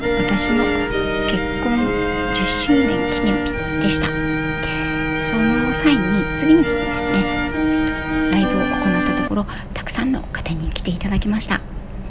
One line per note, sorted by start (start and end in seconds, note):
0.00 0.46 A#3
0.00 0.89 D4
0.00 1.77 A#4
0.00 0.88 F5
0.47 0.90 G#3
0.89 1.79 G3
0.89 2.65 D#4
0.89 1.35 D#5
1.35 3.52 F5
1.77 2.66 G#3
1.77 2.65 C5
2.66 3.55 A#3
2.66 3.55 D4
2.66 8.39 A#4
3.52 6.62 D#3
3.52 6.64 D#4
3.52 6.61 G5
6.62 7.51 A#3
6.62 7.52 D4
6.62 7.50 F5
7.51 8.41 D#4
7.51 8.42 D#4
7.51 9.27 G5
8.41 9.28 B3
8.41 9.28 D4
8.41 9.28 D5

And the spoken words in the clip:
私の結婚 10周年記念日でした。その際に次の日にですね、えっと、ライブを行ったところたくさんの方に来ていただきました。